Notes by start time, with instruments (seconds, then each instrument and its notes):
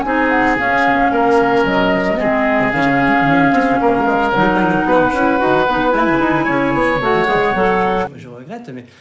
0.00 bassoon C4, clarinet D#4, oboe G#4, flute G#5
0.29 flute F#5
0.56 clarinet C#4, bassoon C#4, flute F5
1.11 bassoon A#3, oboe A#4
1.64 bassoon F#3, flute D#5
2.19 bassoon G#3, clarinet C4, oboe G#4
2.71 bassoon C#3, clarinet C#4, flute F5
3.25 bassoon C#4
3.51 bassoon C4
3.81 bassoon A#3, oboe A#4
4.04 bassoon G#3
4.31 bassoon F#3, clarinet D#4, flute F#5
4.84 bassoon B3, oboe B4
5.12 bassoon C#4, clarinet E4
5.38 bassoon D#4, clarinet F#4
5.67 bassoon B3, clarinet D#4
5.90 clarinet E4, bassoon E4, flute G#5
6.19 bassoon D#4
6.44 bassoon C#4, oboe C#5
6.73 bassoon B3
7.00 bassoon A3, clarinet F#4, flute F#5
7.25 bassoon G#3, clarinet G#4
7.54 bassoon F#3, clarinet A4